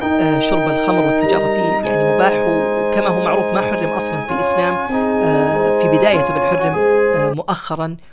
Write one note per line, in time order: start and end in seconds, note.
0.00 1.23 D#4
0.00 4.28 D#4
0.00 1.83 A#4
0.00 1.21 G5
1.21 1.83 G3
1.21 1.82 A#5
1.83 4.28 G#3
1.83 4.25 C5
1.83 7.34 G#5
4.25 4.88 C#4
4.25 4.89 F4
4.25 4.86 C#5
4.88 5.49 C4
4.88 6.12 D#4
4.88 5.52 G#4
5.50 6.11 G#3
5.50 6.11 C5
6.11 6.73 C#4
6.11 6.58 F4
6.11 6.72 C#5
6.58 6.72 F#4
6.72 7.34 G#3
6.72 7.34 G#4
6.72 7.34 C5